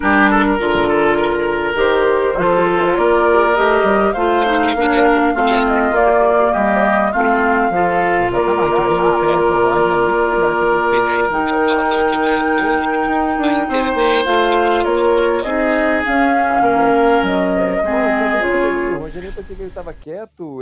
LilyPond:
<<
  \new Staff \with { instrumentName = "flute" } { \time 4/4 \tempo 4 = 101 ais'2. c''4~ | c''4 d''4 dis''4 f''4~ | f''4. dis''8 d''4 dis''4 | f''2 d''2~ |
d''2. g''4~ | g''1 | f''4 cis''4 dis''4 f''4~ | f''4 dis''2 cis''4 | }
  \new Staff \with { instrumentName = "oboe" } { \time 4/4 g'8 a'16 ais'8. a'8 ais'2 | a'4 ais'2 c''4 | ais'4 f'2 g'4 | f'4 a'4 ais'2~ |
ais'1~ | ais'2. c''4~ | c''4 ais'4 gis'2 | ais'2 gis'2 | }
  \new Staff \with { instrumentName = "clarinet" } { \time 4/4 d'4 f'2 g'4 | f'2 g'4 f'8 dis'8 | d'4 c'4 ais2 | c'4 f'2.~ |
f'2. dis'4~ | dis'1 | f'2 dis'4 cis'4~ | cis'2 c'4 f'4 | }
  \new Staff \with { instrumentName = "bassoon" } { \time 4/4 g4 d2 dis4 | f4 ais4 a8 g8 a4 | ais4 a4 ais4 g4 | a4 f4 ais2~ |
ais2. dis4~ | dis2 dis'8 d'8 c'8 ais8 | a4 ais4 c'4 cis'4 | ais4 fis4 gis4 cis4 | }
>>